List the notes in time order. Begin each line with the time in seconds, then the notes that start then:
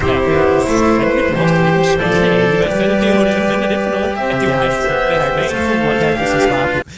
0.00 C4 E4 G4 C5
0.33 B3
0.67 A3 A4
1.01 B4
1.33 E3 G4 C5
1.98 F3 A4 D5
2.66 G3 G4 B4
4.15 C4 C5 E5
4.87 B3
5.49 A3 A4 F5
6.15 D4 G4 B4
6.50 F4